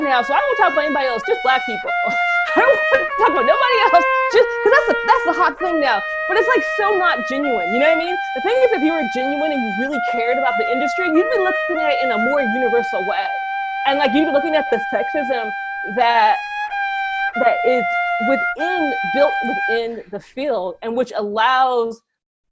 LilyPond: \new Staff \with { instrumentName = "trumpet" } { \time 4/4 \tempo 4 = 97 cis''2 fis''4 f''4 | dis''4 cis''4 c''4 ais'4~ | ais'4 dis''2. | f''4 g''2. |
f''2 dis''4 f''4 | g''1~ | g''2 gis''4 g''4 | f''2 g''2 | }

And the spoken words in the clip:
now, so I don't want to talk about anybody else, just black people. I don't want to talk about nobody else, just because that's the that's the hot thing now. But it's like so not genuine. You know what I mean? The thing is, if you were genuine and you really cared about the industry, you'd be looking at it in a more universal way, and like you'd be looking at the sexism that that is within built within the field and which allows